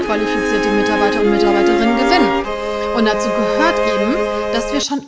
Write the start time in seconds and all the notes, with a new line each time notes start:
0.00 C4 G#4 G#5
0.07 D#4
1.24 C#4 F4 F5
1.83 G4 A#4
2.43 G#3 G#4 C5 D#5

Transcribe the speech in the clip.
qualifizierte Mitarbeiter und Mitarbeiterinnen gewinnen. Und dazu gehört eben, dass wir schon